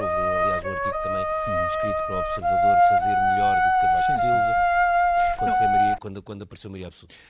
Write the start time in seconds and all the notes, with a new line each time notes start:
0.00 D#5
0.63 C#5
0.91 D#5
2.41 F5
2.99 F#5
4.17 F5
5.36 F#5